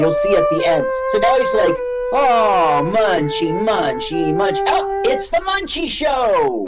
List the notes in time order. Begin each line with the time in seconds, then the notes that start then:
0.00 D5
0.58 C5
1.75 B4
2.95 A4
4.11 G4